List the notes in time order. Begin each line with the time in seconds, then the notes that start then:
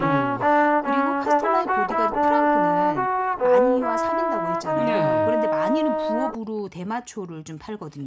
0.00 C#4
0.41 D4
0.84 C#4
1.26 D4
1.43 E4
1.68 F#4
1.90 E4
2.14 D4
2.96 F#4
3.39 B3
3.81 E4
4.64 D#4